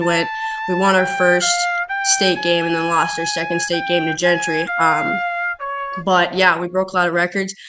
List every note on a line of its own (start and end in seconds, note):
0.00 0.93 A5
0.96 1.40 G5
1.40 1.87 F5
1.88 2.34 G5
2.34 3.71 G#5
3.71 4.18 G5
4.22 4.66 G#5
4.66 5.59 F5
5.59 6.05 C#5